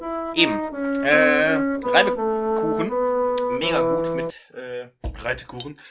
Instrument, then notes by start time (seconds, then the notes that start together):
bassoon
0.00 E4
0.35 D#4
0.71 C#4
1.10 C4
1.43 C#4
1.82 B3
2.15 A3
2.88 B3
3.60 E3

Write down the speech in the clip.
eben. Äh, Reibekuchen. Mega gut mit, äh, Reitekuchen.